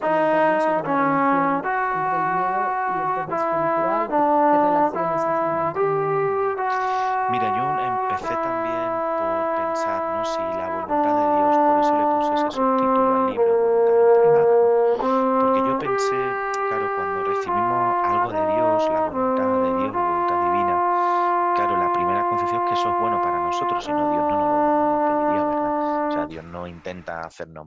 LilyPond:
\new Staff \with { instrumentName = "trombone" } { \time 4/4 \tempo 4 = 73 dis'4 cis'4 fis'2 | e'4 d'4 e'4 g'4 | fis'2 e'2~ | e'4~ e'16 d'2 c'8.~ |
c'16 ais2 c'4 g'8.~ | g'4~ g'16 f'4 dis'4 c'8.~ | c'16 f'2.~ f'8.~ | f'4 d'2. | }